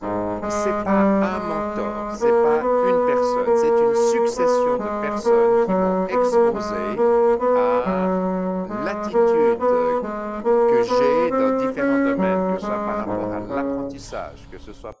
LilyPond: \new Staff \with { instrumentName = "bassoon" } { \time 4/4 \tempo 4 = 138 gis,4 gis4 g4 gis4~ | gis4 ais4 b2 | ais2 b4 gis4 | ais4 fis4 b8 ais8 gis4 |
ais4 b4 fis2 | gis4 ais4 b4 gis4 | ais4 b4 c'4 cis'4 | fis4 gis4 gis,4 cis4 | }